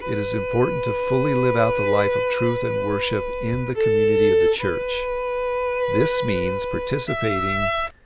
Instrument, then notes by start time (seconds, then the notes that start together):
violin
0.00 B4
3.74 A4
4.58 B4
7.06 E5